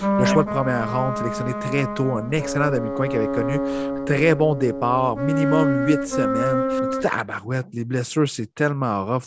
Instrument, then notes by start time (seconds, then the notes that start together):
bassoon
0.00 G3
0.45 G#3
2.37 C#3
5.13 C#4
6.09 C4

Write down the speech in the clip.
le choix de première ronde, sélectionné très tôt, un excellent demi-coin qui avait connu un très bon départ, minimum huit semaines. Tout à barouette, les blessures, c'est tellement rough.